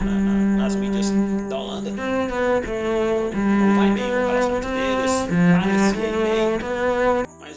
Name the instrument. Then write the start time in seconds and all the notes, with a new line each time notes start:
cello
0.00 G3
1.97 C4
2.29 B3
2.66 A3
3.34 G3
3.97 B3
4.62 C4
5.30 F3
5.61 G3
5.94 A3
6.61 B3